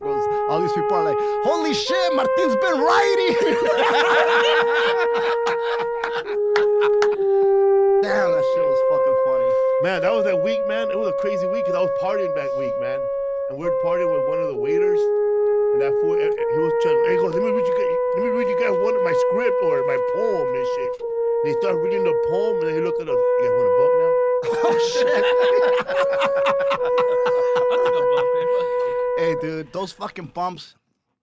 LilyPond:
\new Staff \with { instrumentName = "horn" } { \time 4/4 \tempo 4 = 65 gis'2 c''4 ais'4~ | ais'2~ ais'8. gis'4 g'16~ | g'8. c''2 cis''4~ cis''16~ | cis''2~ cis''8. c''4 gis'16~ |
gis'4.~ gis'16 ais'4 b'4~ b'16~ | b'2~ b'8. ais'4~ ais'16~ | ais'4 b'4. ais'8 b'4 | cis''4 b'2. | }